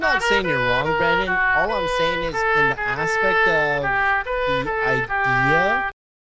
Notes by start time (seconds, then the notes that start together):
0.01 F#4
0.20 A#4
0.43 B4
0.84 A#4
1.26 F#4
1.68 B4
2.33 A4
2.76 G#4
2.97 A4
3.82 G4
4.25 B4
4.65 A4
5.08 G4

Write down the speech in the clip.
not saying you're wrong, Brandon. All I'm saying is in the aspect of the idea